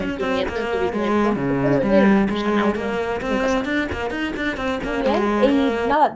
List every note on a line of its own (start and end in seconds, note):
0.00 0.20 C#4
0.20 0.43 C4
0.48 0.92 A#3
0.92 1.36 G#3
1.36 1.82 C#3
1.82 2.28 G3
2.29 2.75 G#3
2.75 3.20 A#3
3.21 3.64 C4
3.64 3.87 D4
3.91 4.10 A#3
4.10 4.33 D#4
4.36 4.56 D4
4.56 4.79 C4
4.83 5.04 A#3
5.04 5.49 G#3
5.49 5.94 A#3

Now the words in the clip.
en tu nieto, en tu bisnieto, te puede venir una persona, uno nunca sabe. Muy bien, y nada,